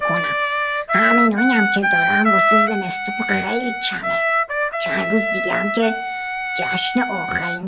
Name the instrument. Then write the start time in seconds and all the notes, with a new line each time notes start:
trumpet
0.00 D5
0.88 E5
1.36 F#5
1.82 G5
2.24 E5
2.67 F#5
4.02 E5
4.48 D5
4.72 E5
5.81 F#5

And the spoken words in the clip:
کنم. همینایی هم که دارم واسه زمستون خیلی کمه. چند روز دیگه هم که جشن آخرین